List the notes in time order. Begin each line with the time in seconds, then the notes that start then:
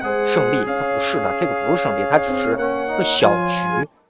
0.00 G#3 G#4 C5 F#5
0.65 C#4 C#5 F5
2.27 C4
2.56 A#3 C#4 F#5
2.87 D#4
3.20 F3 F4 G#5
3.69 G#4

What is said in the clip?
胜利，它不是的，这个不是胜利，它只是一个小局，